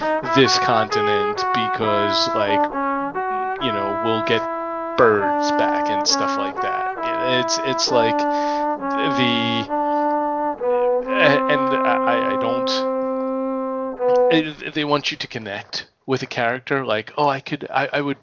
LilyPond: \new Staff \with { instrumentName = "trombone" } { \time 4/4 \tempo 4 = 133 dis'8 e'8 fis'4 gis'4 fis'4 | e'4. d'8 cis'4 fis'4 | e'2.~ e'8 d'8~ | d'4. cis'4 fis'4 e'8~ |
e'4. d'2 cis'8~ | cis'4. d'2 b8~ | b8 c'2.~ c'8~ | c'2. b4 | }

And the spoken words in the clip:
this continent because, like, you know, we'll get birds back and stuff like that. It's it's like the and I I don't. They want you to connect with a character like oh i could I, I would